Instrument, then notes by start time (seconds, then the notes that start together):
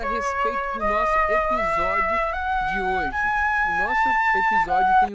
flute
0.01 C#5
0.79 D#5
1.56 E5
2.32 F#5
3.11 G#5
3.87 A5
4.67 F#5